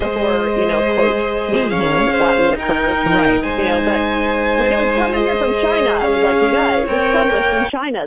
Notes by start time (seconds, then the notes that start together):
0.00 G#3 G#4 C5 D#5
1.69 C#4 C#5 F5
2.12 C5
2.53 D#4 A#4 G5
3.41 G#3 C5 G#5
5.12 G#4 D#5
5.99 C#4 C#5 F5
6.86 C4 A#4 G5
7.30 A#3